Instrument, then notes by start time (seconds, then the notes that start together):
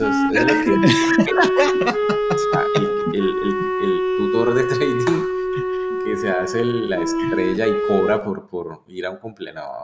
clarinet
0.01 C#4
0.32 D#4
0.64 E4
1.26 F#4
1.89 G#4
3.16 F#4
6.93 E4
7.60 G#4